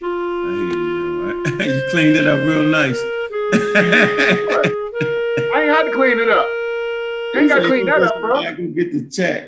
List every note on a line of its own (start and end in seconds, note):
0.01 1.64 F4
1.64 2.87 C5
2.88 3.30 A#4
3.30 4.92 G#4
4.92 8.41 A#4